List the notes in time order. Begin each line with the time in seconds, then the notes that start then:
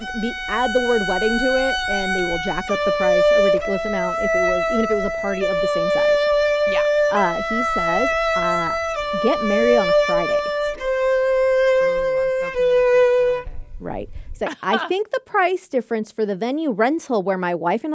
0.00 F#5
2.69 D5
3.61 E5
5.40 D5
7.16 E5
8.95 D5
10.79 C5
12.54 B4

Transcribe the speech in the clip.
be add the word wedding to it, and they will jack up the price a ridiculous amount if it was even if it was a party of the same size. Yeah. Uh, he says, uh, get married on a Friday. Ooh, I'm so committed to a Saturday. Right. He's like, I think the price difference for the venue rental where my wife and